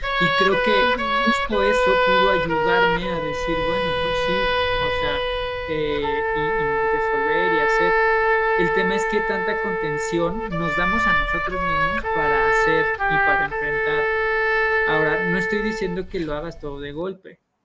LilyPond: \new Staff \with { instrumentName = "oboe" } { \time 4/4 \tempo 4 = 120 cis''4 b'4 cis''4 b'4~ | b'4 ais'4 b'2~ | b'1 | a'1~ |
a'1~ | a'4 d''2 cis''4 | a'2 g'4 a'4~ | a'1 | }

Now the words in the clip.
Y creo que justo eso pudo ayudarme a decir, bueno, pues sí, o sea, eh, y, resolver y hacer. El tema es que tanta contención nos damos a nosotros mismos para hacer y para enfrentar. Ahora, no estoy diciendo que lo hagas todo de golpe,